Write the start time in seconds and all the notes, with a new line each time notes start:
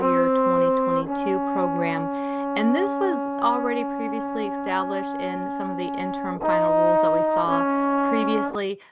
0.00 C4
1.05 C#4
6.42 D#4
7.46 C#4